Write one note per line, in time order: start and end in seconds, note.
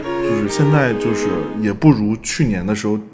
0.00 0.43 C#3
0.00 0.45 F4
0.00 0.23 A#4
0.00 0.46 C#5
0.23 0.43 G#4
0.43 0.86 D#3
0.43 0.65 D#4
0.43 0.85 G4
0.43 0.83 A#4
0.65 0.87 C#4
0.83 1.71 G#3
0.83 1.74 B3
0.83 1.74 D#4
0.83 1.68 G#4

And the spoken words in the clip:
就是现在就是也不如去年的时候